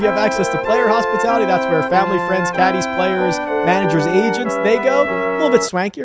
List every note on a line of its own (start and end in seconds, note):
0.00 0.34 C4
0.00 0.63 E4
0.00 3.16 C5
0.00 0.64 G5
0.34 0.65 A#3
0.64 1.27 A3
0.64 1.27 F4
0.64 1.27 A5
1.27 1.90 C4
1.27 1.90 E4
1.27 1.91 G5
1.91 2.55 F3
1.91 2.55 F4
1.91 2.53 A5
2.53 3.16 C4
2.53 3.18 E4
2.53 3.46 G5
3.16 3.48 B3
3.16 4.42 D4
3.16 3.47 B4
3.46 3.77 A3
3.46 3.79 C5
3.46 3.78 F#5
3.77 5.04 G3
3.77 4.12 B4
3.77 3.96 G5
3.98 4.44 F#5
4.12 4.43 A#4
4.42 4.74 C#4
4.42 5.06 B4
4.42 5.69 E5
4.75 5.05 B3
5.05 5.69 F#3
5.05 5.68 C#4
5.05 5.69 A#4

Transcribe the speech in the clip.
you have access to player hospitality, that's where family, friends, caddies, players, managers, agents, they go. A little bit swankier,